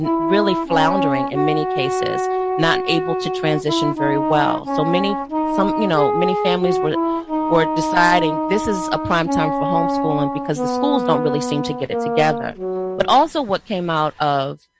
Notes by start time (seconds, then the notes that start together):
0.00 E4
0.65 C#4
1.31 F#4
3.64 E4
3.94 D#4
4.60 C#4
5.27 D#4
5.92 G#4
6.57 F#4
6.89 E4
7.24 D#4
9.20 C#4
10.52 B3
11.86 A#3
12.52 F#3